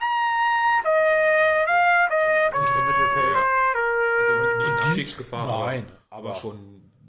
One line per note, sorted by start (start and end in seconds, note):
0.00 0.83 A#5
0.84 1.66 D#5
1.66 2.08 F5
2.09 2.51 D#5
2.52 3.34 C#5
3.34 3.74 C5
3.74 4.99 A#4